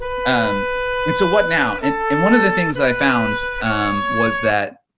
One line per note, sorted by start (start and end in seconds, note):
0.00 1.81 B4
1.81 2.72 A4
2.75 3.64 B4
3.64 4.52 C#5